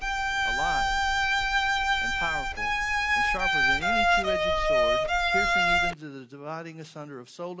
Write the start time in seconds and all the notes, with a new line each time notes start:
0.00 G5
2.57 G#5
3.38 G5
3.81 F5
4.23 D#5
5.07 F5